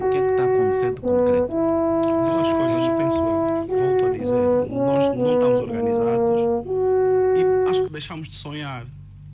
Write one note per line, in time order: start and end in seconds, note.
0.00 0.97 F#4
1.03 1.48 B3
1.48 3.68 E4
3.68 4.17 F#4
4.18 4.67 B3
4.69 5.15 C#4
5.15 5.64 B3
5.66 6.65 A#3
6.65 7.88 F#4